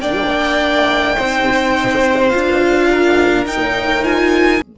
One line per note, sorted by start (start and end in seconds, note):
0.00 1.16 A#3
0.00 1.17 D4
0.00 1.15 D5
0.00 2.29 G5
1.15 2.34 C4
1.15 2.30 D#4
1.15 2.88 C5
2.29 3.45 F4
2.29 3.44 F5
2.35 3.46 D4
2.90 4.62 A#4
3.45 4.03 D#4
3.45 4.61 D#4
3.45 4.04 G5
4.03 4.61 F4
4.03 4.62 G#5